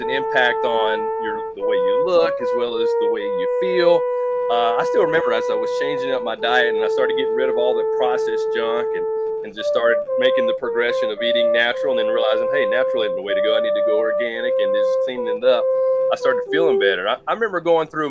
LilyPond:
\new Staff \with { instrumentName = "horn" } { \time 4/4 \tempo 4 = 113 a'2. b'4 | cis''8 b'8 ais'4 b'2~ | b'1 | a'1~ |
a'2 d''4 c''4 | ais'8 c''8 d''4 c''2~ | c''4 d''2 c''4~ | c''8 b'8 c''4. b'8 g'4 | }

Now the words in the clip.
an impact on your the way you look as well as the way you feel. Uh, I still remember as I was changing up my diet and I started getting rid of all the processed junk and and just started making the progression of eating natural and then realizing, hey, natural isn't the way to go. I need to go organic and just cleaning it up. I started feeling better. I, I remember going through